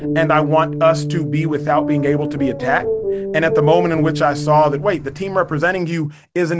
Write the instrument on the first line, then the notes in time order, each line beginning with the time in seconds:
tuba
0.00 D3
1.71 D4
2.37 C#4
2.59 B3
2.82 A3
3.02 G3
3.46 A3
3.93 D3